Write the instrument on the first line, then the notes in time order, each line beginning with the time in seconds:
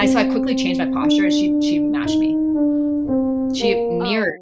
tuba
0.00 C4
1.01 D4
2.04 D#4
2.54 D4
3.08 C4
3.60 A#3